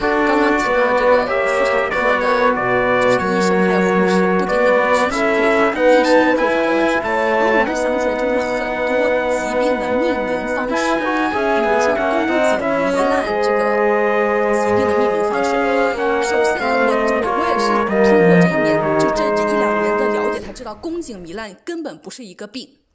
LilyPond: <<
  \new Staff \with { instrumentName = "trumpet" } { \time 4/4 \tempo 4 = 94 d''2 e''4 d''8 cis''8 | d''4 cis''2 d''4 | e''4 fis''8 a''8 gis''4 a''4 | fis''1~ |
fis''8. gis''2 fis''4 e''16~ | e''16 dis''2.~ dis''8. | f''4 fis''4 f''8 dis''8 cis''4 | dis''4. cis''8 c''2 | }
  \new Staff \with { instrumentName = "horn" } { \time 4/4 a'4 b'4 cis''4 b'8 ais'8 | b'4 ais'2 b'4 | a'4 b'2 cis''4 | b'1~ |
b'4.~ b'16 e''4. dis''8 cis''16~ | cis''8. c''2.~ c''16 | cis''8 c''8 ais'4 c''4 ais'4~ | ais'4 gis'8 g'8 gis'2 | }
  \new Staff \with { instrumentName = "trombone" } { \time 4/4 fis'2 g'4 fis'4~ | fis'1 | e'4 b4 e'2 | dis'1~ |
dis'8. e'8 fis'8 gis'4 cis'8 dis'8 e'16~ | e'16 fis'8 gis'2.~ gis'16~ | gis'4 cis'8 dis'8 c'4 f'4 | ais4 dis'2. | }
  \new Staff \with { instrumentName = "cello" } { \time 4/4 d'4 b4 ais4 b4 | b,4 fis2 b4 | cis'4 dis'4 e'4 a4 | b1~ |
b8. e'8 dis'8 cis'8 b8 ais8 c'8 cis'16~ | cis'8. gis2.~ gis16 | cis'4 ais4 a4 ais8 gis8 | g8 f8 dis4 gis2 | }
>>